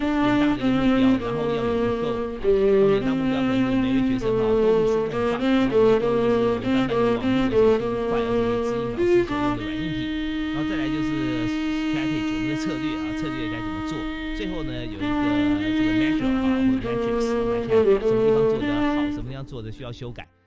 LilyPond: \new Staff \with { instrumentName = "viola" } { \time 4/4 \tempo 4 = 100 d'4 c'4 ais2 | g4 c'2 a4~ | a8 ais8 c'8 a8 ais4 c'8 ais8 | c'8 a8 ais2 f'8 d'8 |
dis'1~ | dis'1~ | dis'4 d'4 dis'4 c'4 | ais4. a16 g16 a4 d'4 | }